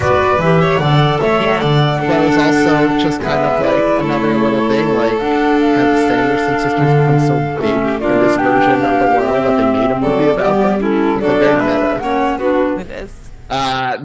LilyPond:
<<
  \new Staff \with { instrumentName = "flute" } { \time 4/4 \tempo 4 = 150 d''4 e''4 fis''4 e''4 | fis''1 | e''4 d''4 cis''2~ | cis''4 fis''4 f''2~ |
f''2. e''4 | d''4 g''4 f''4 e''4~ | e''4 d''2 a'4 | d''4 e''4 fis''4 b'4 | }
  \new Staff \with { instrumentName = "violin" } { \time 4/4 b'4. cis''8 d''4 cis''4 | d''4 a'2. | b'2 a'2~ | a'1~ |
a'2.~ a'8 g'8 | f'4 g'2.~ | g'4 a'4 g'4 e'4 | a'4 b'4 cis''4 fis'4 | }
  \new Staff \with { instrumentName = "clarinet" } { \time 4/4 fis'4 g'4 a'2~ | a'4 d'2. | b4 e'2.~ | e'4 d'2.~ |
d'2. cis'4 | d'2. c'4~ | c'2 b4 cis'4 | d'2 cis'4 d'4 | }
  \new Staff \with { instrumentName = "double bass" } { \time 4/4 b4 e4 d4 a4 | d4 d'2. | gis2 a2~ | a4 d'2.~ |
d'4 d2 a4 | ais4 b2 c'4~ | c'4 fis4 g2 | fis4 gis4 ais4 b4 | }
>>